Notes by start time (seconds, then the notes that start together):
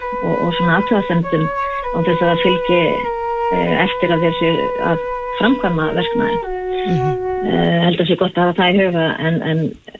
0.00 B4
1.22 C#5
1.82 B4
3.03 A#4
3.65 B4
5.82 A#4
6.43 F#4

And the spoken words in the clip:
og, og svona aðtöðasendum á þess að það fylgi uh, eftir að þessi að framkvæma verknæðin. Mm -hmm. uh, held að sé gott að hafa það í huga en, en